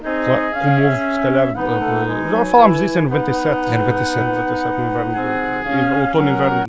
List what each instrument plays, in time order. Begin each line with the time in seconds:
0.00 bassoon C4, clarinet D#4, oboe G#4, flute D#5
0.52 bassoon C#4, clarinet C#4, flute F5
0.77 flute E5
1.53 bassoon B3, clarinet D#4, oboe B4, flute F#5
1.79 bassoon A3
2.07 bassoon G#3, flute G#5
2.32 bassoon F#3
2.54 bassoon E3, clarinet E4
3.07 bassoon B3, clarinet D#4, flute F#5
5.12 bassoon C4, oboe G#4
5.63 bassoon C#4, clarinet C#4, flute F5
6.16 bassoon F#3, oboe A#4, flute F#5